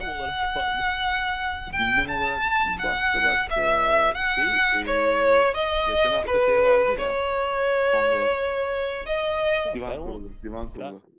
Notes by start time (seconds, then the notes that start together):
0.00 F#5
1.72 G5
2.07 A5
2.78 F#5
3.50 E5
4.14 F#5
4.86 C#5
5.54 D#5
6.26 B4
6.97 C#5
9.05 D#5